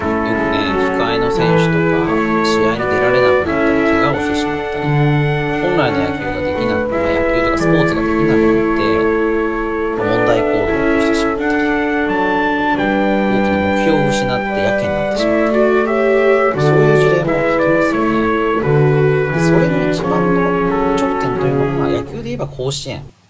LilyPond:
<<
  \new Staff \with { instrumentName = "trumpet" } { \time 4/4 \tempo 4 = 87 a'2 b'4 cis''4 | d''4 e''4 fis''2~ | fis''2 e''4 d''8 cis''8~ | cis''2~ cis''8 d''8 e''4~ |
e''8 fis''4 a''4 g''4.~ | g''4. fis''8 e''8 d''8 e''4 | d''4 e''8 d''8 cis''4 b'4~ | b'4 cis''4 a'4 gis'4 | }
  \new Staff \with { instrumentName = "horn" } { \time 4/4 e'4 fis'8 a'4 gis'8 a'4 | b'4 a'2.~ | a'4 b'2 gis'8 a'8~ | a'1~ |
a'2~ a'8 b'4.~ | b'4 d''2 cis''4 | a'4 b'4 a'2 | gis'8 fis'8 gis'4. fis'4 f'8 | }
  \new Staff \with { instrumentName = "viola" } { \time 4/4 cis'2 e'2 | fis'4 e'4 d'2~ | d'2 e'2~ | e'2~ e'8 d'4 e'8~ |
e'8 d'2.~ d'8~ | d'4 b'4 e'8 fis'8 g'4 | fis'4 e'2 fis'4 | e'8 d'8 cis'2. | }
  \new Staff \with { instrumentName = "double bass" } { \time 4/4 a8 gis8 fis4 e4 a4 | b4 cis'4 d'4 d4 | d'8 cis'8 b8 a8 gis4 e8 a8~ | a2~ a8 b4 cis'8~ |
cis'8 d'4 fis4 g4.~ | g2 a2 | d4 gis4 a4 d4 | e4 f4 fis4 cis4 | }
>>